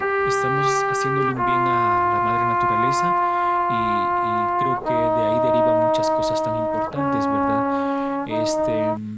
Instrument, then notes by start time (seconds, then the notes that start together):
trombone
0.00 G4
1.36 F4
4.84 D#4
6.91 C#4
8.29 D#4